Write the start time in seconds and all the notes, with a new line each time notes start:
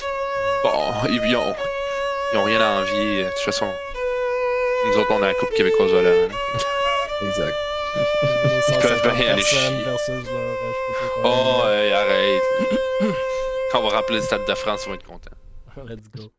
0.00 C#5
0.79 D#5
1.57 C#5
3.94 B4
5.50 A4
6.32 C#5
7.08 D5
10.25 C5